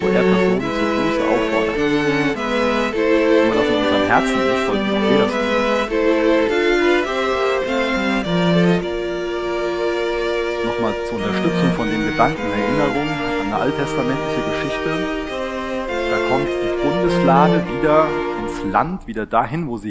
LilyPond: <<
  \new Staff \with { instrumentName = "violin" } { \time 4/4 \tempo 4 = 102 cis''4 e''4 cis''4 fis''4 | e''4 c''4 d''4 e''4 | d''4 e''4 c''4 f''4 | e''4 f''4 d''8. dis''16 d''4~ |
d''2. dis''4 | fis''4 f''2 dis''4~ | dis''2. f''4 | dis''8 d''8 c''8 d''8 ais'2 | }
  \new Staff \with { instrumentName = "violin" } { \time 4/4 a'4 b'4. a'4. | b'4 a'4. g'4.~ | g'8 a'8 b'4 a'4. b'8 | c''2 ais'8 a'8 ais'4~ |
ais'1~ | ais'4 b'4 ais'2~ | ais'2 c''2~ | c''8 ais'4 a'8 f'2 | }
  \new Staff \with { instrumentName = "viola" } { \time 4/4 fis'4 e'2 d'8 cis'8 | b4 e'4 d'4 c'4 | b2 e'4 f'4 | g'4 c'4 f'2~ |
f'2. ais4 | dis'2 d'4 g'4~ | g'2. f'4~ | f'2 d'2 | }
  \new Staff \with { instrumentName = "cello" } { \time 4/4 fis4 gis4 a4 d4 | gis4 a4 b4 c'4 | g4 gis4 a4 d'4 | c'8 ais8 a8 g8 f4 ais4~ |
ais2. fis8 f8 | dis4 gis4 ais4 dis4~ | dis4 dis'4 c'4 a4 | ais4 f4 ais2 | }
>>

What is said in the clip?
wo er Personen zur Buße auffordert. Und wo das in unserem Herzen ist, sollten auch wir das tun. Nochmal zur Unterstützung von dem Gedanken, Erinnerung an eine alttestamentliche Geschichte. Da kommt die Bundeslade wieder ins Land, wieder dahin, wo sie